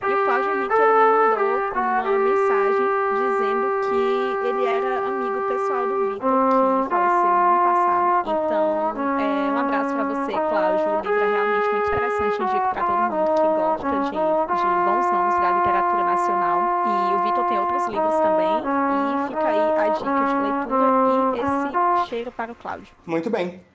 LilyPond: \new Staff \with { instrumentName = "trombone" } { \time 4/4 \tempo 4 = 87 g'4 a'4 g'8 fis'8 g'4~ | g'1~ | g'4 c'4 f'2 | dis'4 cis'2 dis'4 |
gis'2 fis'8 f'8 dis'4 | cis'8 dis'8 f'2.~ | f'2 dis'4 cis'4 | dis'4 cis'4 c'4 cis'8 f'8 | }